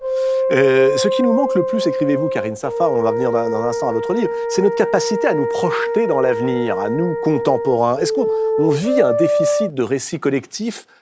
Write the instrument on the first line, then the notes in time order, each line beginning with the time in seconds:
horn
0.00 C5
2.62 A#4
7.93 A4
8.83 D5